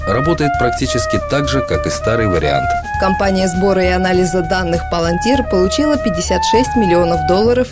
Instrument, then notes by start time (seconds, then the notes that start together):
flute
0.00 D#5
0.40 F5
0.84 D#5
1.20 D5
2.00 D#5
2.41 F5
2.82 G#5
3.20 F#5
5.03 G#5
5.43 D#5
6.27 A5
6.63 G#5
7.03 F#5